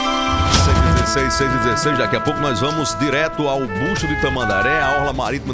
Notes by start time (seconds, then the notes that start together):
0.04 E4
3.67 A4
4.00 G#4
4.39 F#4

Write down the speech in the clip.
616, 616, daqui a pouco nós vamos direto ao Busto de Tamandaré, a Orla Marítima